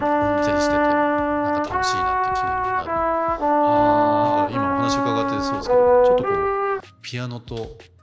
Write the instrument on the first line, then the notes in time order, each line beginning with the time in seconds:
trombone
0.00 D4
1.71 F#4
2.85 E4
3.39 D4
4.51 C#4
5.66 B3
6.23 G4